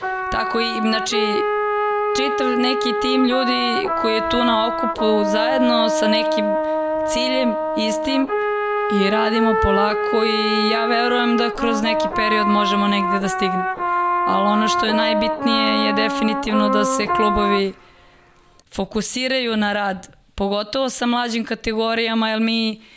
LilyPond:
\new Staff \with { instrumentName = "trombone" } { \time 4/4 \tempo 4 = 109 fis'2 gis'2~ | gis'2 fis'4 e'4~ | e'4 dis'2.~ | dis'2. gis'4~ |
gis'4 a'4 gis'2~ | gis'4 cis'8 dis'8 f'2 | fis'4 f'2 dis'4 | cis'2 c'4 f'4 | }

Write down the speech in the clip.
tako i, znači, čitav neki tim ljudi koji je tu na okupu zajedno sa nekim ciljem istim i radimo polako i ja verujem da kroz neki period možemo negde da stignemo. Ali ono što je najbitnije je definitivno da se klubovi fokusiraju na rad, pogotovo sa mlađim kategorijama, jer mi